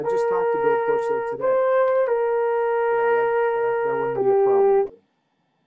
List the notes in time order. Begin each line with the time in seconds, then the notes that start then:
0.03 A#4
1.40 C5
2.07 A#4
4.15 G4